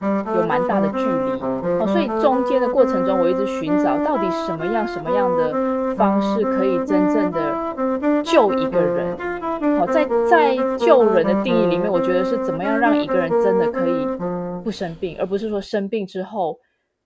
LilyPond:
\new Staff \with { instrumentName = "bassoon" } { \time 4/4 \tempo 4 = 131 g8 a8 b8 g8 c'4 c8 f8 | g8 a8 b4 c'2 | d'4 e'4 f'4 b4 | c'4 g4 c'4 d'4 |
e'4 c'8 d'8 e'8 c'8 f4 | f'8 e'8 d'8 c'8 ais4 c'8 ais8 | a8 g8 f4 c'4. cis'8 | d'8 c'8 ais4 c'4 f4 | }